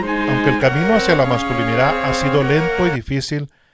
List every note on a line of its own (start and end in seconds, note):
0.00 0.59 G#3
0.00 0.60 D#4
0.00 0.61 C5
0.06 0.61 G#5
0.60 0.92 A#3
0.60 1.20 A#4
0.60 2.96 C#5
0.60 1.20 F#5
0.94 1.20 C4
1.20 1.79 C#4
1.20 2.41 G#4
1.20 2.39 F5
1.81 2.40 C4
2.41 2.96 A#3
2.41 2.96 A#4
2.41 2.96 F#5